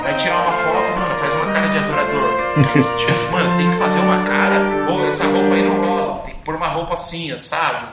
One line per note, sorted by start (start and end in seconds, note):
0.00 0.47 D#4
0.00 0.26 D#5
0.00 0.50 G5
0.06 0.26 C4
0.26 0.49 A#3
0.26 0.50 D5
0.49 0.96 A3
0.49 1.43 F4
0.49 0.97 C5
0.49 0.73 F5
0.73 0.97 D#5
0.97 1.43 A#3
0.97 1.90 A#4
0.97 1.44 D5
1.43 1.90 G3
1.43 1.90 G4
1.43 1.91 D#5
1.90 2.38 A3
1.90 3.77 F4
1.90 2.37 C5
1.90 2.62 C5
2.37 2.84 A#3
2.37 3.31 D5
2.62 2.73 A#4
2.73 2.84 A4
2.84 3.31 A#2
2.84 3.29 A#4
3.29 3.78 F3
3.29 4.47 A4
3.29 3.79 C5
3.78 4.24 F#3
3.78 5.18 D4
3.78 4.25 D5
4.24 4.71 G3
4.24 4.69 A#4
4.47 4.94 G4
4.69 5.20 D3
4.69 4.93 A4
4.95 5.18 F#4
4.95 5.17 B4
5.17 6.14 G3
5.17 6.12 A#3
5.17 6.13 D4
5.17 6.11 G4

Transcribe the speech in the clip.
Vai tirar uma foto, mano, faz uma cara de adorador. Mas, tipo, mano, tem que fazer uma cara? Ou essa roupa aí não rola, tem que pôr uma roupa assim, sabe?